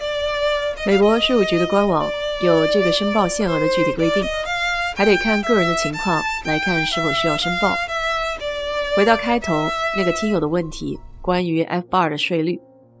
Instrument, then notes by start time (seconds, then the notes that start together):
violin
0.00 D5
0.77 D#5
0.90 F5
1.01 D#5
1.99 D5
3.46 C5
3.99 D5
4.22 D#5
4.45 F5
4.96 G5
5.43 E5
5.93 A5
6.44 G5
6.91 E5
7.41 F5
7.88 E5
8.40 D5
9.41 E5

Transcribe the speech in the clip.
美国税务局的官网有这个申报限额的具体规定，还得看个人的情况来看是否需要申报。回到开头那个听友的问题，关于 F bar 的税率，